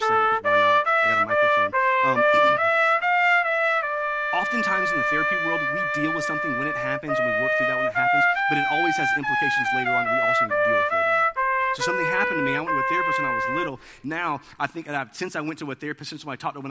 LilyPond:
\new Staff \with { instrumentName = "trumpet" } { \time 4/4 \tempo 4 = 140 a'4 d''4 e''4 d''4 | c''4 d''4 e''4 f''4 | e''4 d''2.~ | d''1~ |
d''8 dis''2 f''4 g''8~ | g''4. gis''4 g''8 f''8 e''8~ | e''8 d''4 e''4 c''4 b'8~ | b'4. c''2~ c''8 | }